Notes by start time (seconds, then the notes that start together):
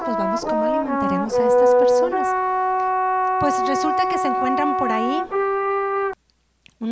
0.00 E4
0.45 D#4
0.86 C#4
1.28 B3
2.10 F#4
5.31 G4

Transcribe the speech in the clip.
pues vamos, ¿cómo alimentaremos a estas personas? Pues resulta que se encuentran por ahí un